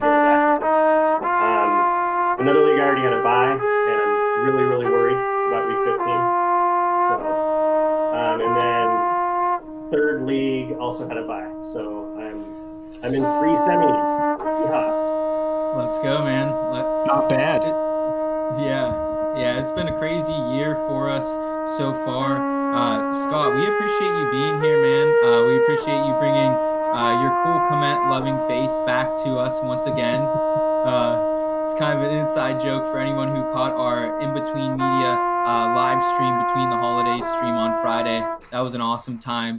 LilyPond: \new Staff \with { instrumentName = "trombone" } { \time 4/4 \tempo 4 = 50 d'8 dis'8 f'4 g'4 gis'4 | g'4 f'4 dis'4 f'4 | dis'2. d'4 | dis'1~ |
dis'2~ dis'8 cis'4 gis'8~ | gis'8 ais'4 dis'4 f'4 dis'8~ | dis'1~ | dis'4 f'2 e'4 | }